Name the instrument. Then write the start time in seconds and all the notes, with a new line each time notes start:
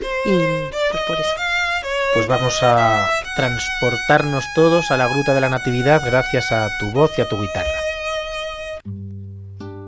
violin
0.02 C5
0.72 D5
0.92 D#5
1.37 F5
1.83 C#5
2.29 D#5
2.77 E5
3.24 F#5
4.17 G#5
5.56 F#5
6.95 D#5